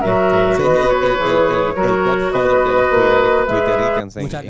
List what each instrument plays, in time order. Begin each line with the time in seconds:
0.00 bassoon F#3, clarinet F#4, oboe A#4, flute E5
0.58 bassoon B3, oboe B4, flute D#5
0.89 flute C#5
1.18 bassoon E3, clarinet G#4
1.75 bassoon F#3, clarinet F#4, oboe A#4
2.31 bassoon B3, oboe B4, flute D#5
2.90 bassoon A#3
3.46 bassoon G#3, clarinet G#4, flute E5